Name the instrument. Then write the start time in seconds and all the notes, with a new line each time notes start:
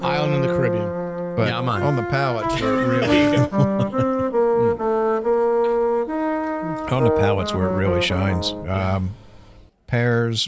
bassoon
0.00 F3
1.73 F4
2.40 E4
2.60 C4
3.05 D4
3.51 G3
3.90 C4
4.31 A#3
4.78 A3
5.22 A#3
6.06 D#4
6.97 D#3
7.36 G#3
7.59 F#3
7.84 F3
8.08 C#3
8.25 G#2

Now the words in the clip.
island in the Caribbean. But Yeah, I'm on. on the palate, where it really. Mm. On the palates where it really shines. Um, pears,